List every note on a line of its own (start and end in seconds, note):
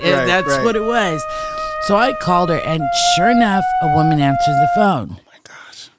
0.00 0.69 C#5
0.70 2.76 D#5
2.78 3.47 F5
3.48 4.17 F#5
4.18 4.85 F5